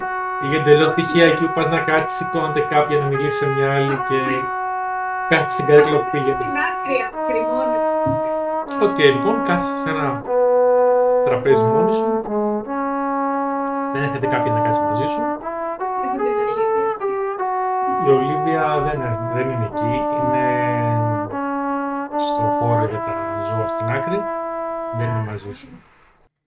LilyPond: \new Staff \with { instrumentName = "trombone" } { \time 4/4 \tempo 4 = 76 fis'1 | gis'4 fis'2.~ | fis'4 dis'2 cis'4~ | cis'4 b4. a4 gis8 |
cis'2 d'4. e'8 | fis'8 gis'8 a'8 g'8 fis'2 | e'4 d'2 cis'4 | d'4 e'2. | }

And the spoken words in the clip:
Ή για εντελώς τυχαία εκεί που πας να κάτσεις, σηκώνεται κάποια να μιλήσει σε μια άλλη και κάθεται στην καρέκλα που Κάθομαι πήγαινες. στην άκρη, άκρη μόνη μου. Οκ, λοιπόν, κάθεσαι σε ένα τραπέζι μόνη σου. Δεν έρχεται κάποια να κάτσει μαζί σου. Έχω την Ολίβια. Η Ολίβια δεν, είναι- δεν είναι εκεί. Είναι στο χώρο για τα ζώα στην άκρη. Δεν είναι μαζί σου.